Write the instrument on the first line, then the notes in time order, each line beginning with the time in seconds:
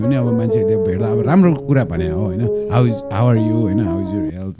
tuba
0.01 C#4
0.25 B3
0.47 A3
0.98 G#3
1.21 F#3
1.43 C#3
1.95 F#3
2.41 G#3
2.86 C#4
3.35 D#4
3.84 E4
4.04 D#4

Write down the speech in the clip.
पनि अब मान्छेहरूले भेट्दा अब राम्रो कुरा भने हो होइन? How is how are you होइन? हाउ इज युर हेल्थ